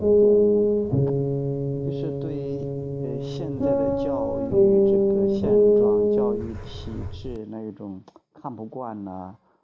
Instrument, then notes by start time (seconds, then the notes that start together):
tuba
0.00 G#3
0.92 C#3
3.60 C#4
4.51 G3
5.44 G#3